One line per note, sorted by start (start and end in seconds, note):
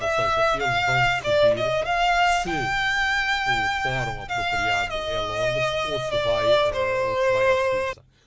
0.00 0.59 E5
0.59 1.21 F5
1.23 1.54 D5
1.56 1.85 D#5
1.85 2.45 F5
2.45 4.28 G5
4.28 4.89 F5
4.89 6.10 D#5
6.10 6.72 D5
6.73 7.93 C5